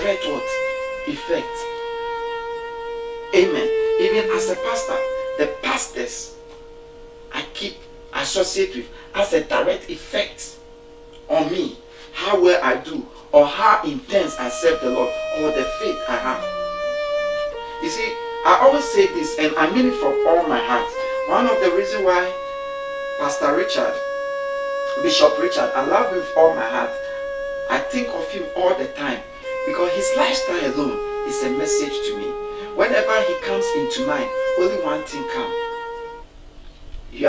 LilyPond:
\new Staff \with { instrumentName = "violin" } { \time 4/4 \tempo 4 = 53 c''4 ais'2 a'4 | c''4 ais'2.~ | ais'1~ | ais'8 dis''2 d''4 ais'8~ |
ais'4. gis'8 ais'8 c''4 cis''8~ | cis''1~ | cis''2 c''4 gis'4~ | gis'4 c''8 ais'8 c''4 ais'4 | }